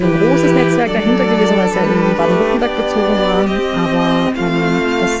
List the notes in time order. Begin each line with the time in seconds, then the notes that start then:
0.00 E3 E4 G4 B4
0.84 F#3 D4 A4 D5
1.72 G3 B4
2.16 A3 G4
2.59 B3 D5
3.46 C4 D#5
4.35 A3 F4 F5